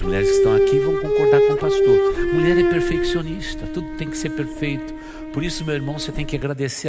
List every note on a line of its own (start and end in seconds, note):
0.02 1.05 G4
1.05 1.58 G#4
1.60 2.13 G4
2.15 3.22 F4
3.22 6.42 D#4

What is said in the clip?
mulheres que estão aqui vão concordar com o pastor. Mulher é perfeccionista, tudo tem que ser perfeito. Por isso, meu irmão, você tem que agradecer